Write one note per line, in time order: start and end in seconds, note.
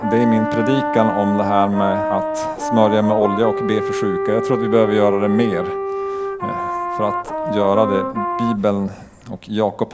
0.00 1.71 D4
1.72 2.58 D#4
2.59 3.00 D4
3.00 3.21 D#4
3.23 3.42 F4
3.42 6.39 G4
6.39 7.25 F4
7.29 7.71 D#4
7.71 8.14 C4
8.14 8.57 F4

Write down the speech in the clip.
det i min predikan om det här med att smörja med olja och be för sjuka. Jag tror att vi behöver göra det mer eh, för att göra det Bibeln och Jakob